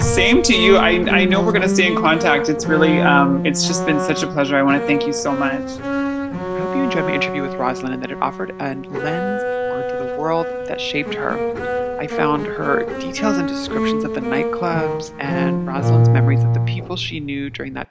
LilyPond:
\new Staff \with { instrumentName = "double bass" } { \time 4/4 \tempo 4 = 114 ais4 a4 g8 f8 g8 a8 | ais4 f2 fis4~ | fis4 ais4 c'4 cis'4 | fis1~ |
fis4 b2.~ | b4 gis8 ais8 b4 ais8 gis8 | ais8 c'8 cis'4 a4 ais4 | dis4 f4 ais,2 | }